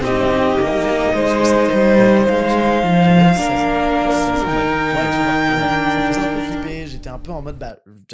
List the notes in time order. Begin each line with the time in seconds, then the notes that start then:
0.00 C4 D#4 G4 D#5
0.60 A#3
1.13 G#3 C5
1.72 G3
2.25 G#3 F5
2.82 F3
3.35 A#3 D4 A#4
4.45 D#3 D#4 G5
5.59 D4